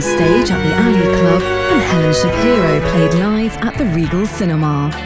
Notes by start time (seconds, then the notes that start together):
0.00 G#3 F4 B4 G#5
0.45 F#3 F#4 A#4 F#5
0.97 C#5
1.39 A#3 C#5 F#5
1.87 B3 B4 D#5
2.32 G#3 E4 E5
2.56 F#4
2.77 E3 G#4 C#5